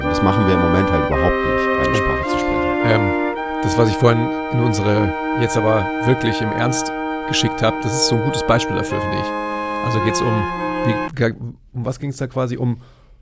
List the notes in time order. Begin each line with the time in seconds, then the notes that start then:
0.00 B3 D4 D5 G5
1.10 C4 G4 C5 D#5
2.22 D4 F4 F5
2.79 A#4
3.34 D#4 G5
7.79 D#3
8.88 G#3 C5 G#5
9.96 F4
10.03 F3
10.56 D#4